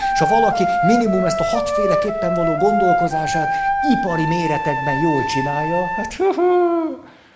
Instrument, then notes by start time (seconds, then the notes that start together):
flute
0.00 G5
0.51 F5
1.04 E5
1.55 D5
2.07 E5
2.57 F5
3.09 G5
4.06 A5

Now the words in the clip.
És ha valaki minimum ezt a hatféleképpen való gondolkozását ipari méretekben jól csinálja, hát